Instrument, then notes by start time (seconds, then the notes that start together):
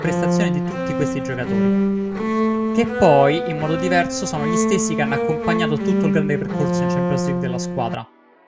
double bass
0.03 F3
0.71 C4
1.44 G3
2.18 A3
2.88 B3
3.62 C4
4.35 A3
5.06 A#3
5.42 A3
5.78 G3
6.51 F3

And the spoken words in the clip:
prestazione di tutti questi giocatori. Che poi, in modo diverso, sono gli stessi che hanno accompagnato tutto il grande percorso in Champions League della squadra.